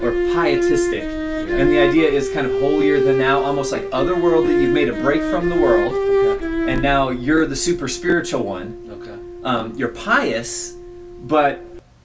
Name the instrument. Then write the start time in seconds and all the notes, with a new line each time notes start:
viola
0.00 F4
0.98 D#4
1.47 F4
1.95 G4
3.96 F4
4.90 D#4
5.41 F4
5.90 G4
6.39 E4
6.88 F4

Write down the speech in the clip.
or pietistic. Yeah. And the idea is kind of holier than thou, almost like otherworldly. You've made a break from the world, Okay. and now you're the super spiritual one. Okay. Um, you're pious, but